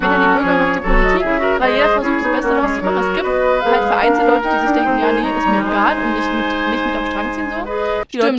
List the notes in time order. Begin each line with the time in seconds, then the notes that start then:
0.00 F#3 C#4 F#4 A4
0.39 F3 G#4 C#5
0.82 F#3 F#4 A4
1.02 D#5
1.18 C#3 E4 G#4 E5
1.38 F#4 A#4
1.60 G#3 G#4 C5 D#5
2.00 C#4 E4 G#4 C#5
2.21 B3 D#4
2.41 A#3 C#4 F#4
2.62 G#3 G#4
2.80 F#3 F#4 A#4
3.22 B3 B4 D#5
3.60 A#3 G#4 F5
3.80 G#3
4.00 A#3 D4 A#4
4.43 D#4 G5
4.65 D4
4.84 C4 C5
5.00 A#3 G#5
5.22 G#3 C#5 A#5
5.45 G3
5.64 G#3 C5 G#5
7.65 G#4 B4 D#5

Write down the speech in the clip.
Weder die Bürger noch die Politik, weil jeder versucht, das Beste daraus zu machen. Es gibt halt vereinzelt Leute, die sich denken, ja, nee, ist mir Ja. egal und nicht mit, nicht mit am Strang ziehen so. Die Stimmt.